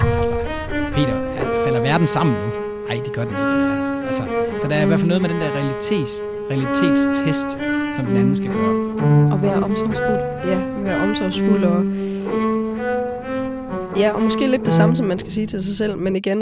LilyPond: \new Staff \with { instrumentName = "double bass" } { \time 4/4 \tempo 4 = 127 ais4 dis'8 d'8 c'4 ais4 | gis2. cis'4~ | cis'8 c'8 ais8 gis8 g4 gis4~ | gis2 cis'2 |
d'4 g4 a4 d4 | g8 a8 b4 c'4 d'4 | g2 a4 b4 | c'4 fis8 gis8 a4 e4 | }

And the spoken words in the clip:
Altså, Peter, er- falder verden sammen nu? Nej, det gør den ikke. Altså, så der er i hvert fald noget med den der realitets, realitetstest, som den anden skal gøre. Og være omsorgsfuld? ja, være omsorgsfuld og ja, og måske lidt det samme, som man skal sige til sig selv, men igen